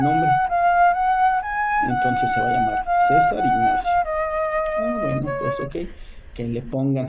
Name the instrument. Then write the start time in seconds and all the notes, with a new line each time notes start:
flute
0.00 F#5
0.48 F5
0.93 F#5
1.42 G#5
1.88 F#5
2.85 F5
3.35 F#5
3.83 F5
4.04 D#5
5.24 C#5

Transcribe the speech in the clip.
nombre. Entonces se va a llamar César Ignacio. Ah, bueno, pues ok, que le pongan